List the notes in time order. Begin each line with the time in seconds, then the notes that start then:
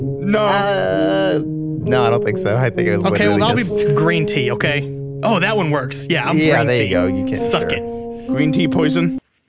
0.00 C#3
0.89 D#3
1.85 G#3
2.30 F#3
2.74 F3
3.19 D#3
3.40 C#3
3.68 G#3
4.60 C#3
6.44 C#4
6.91 C4
7.37 A#3
8.27 C4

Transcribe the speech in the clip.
No. uh, no, I don't think so. I think it was Okay, well literally that'll just- be green tea. Okay. Oh, that one works. Yeah, I'm yeah, green there tea. you go. You can Suck sure. it. Green tea poison.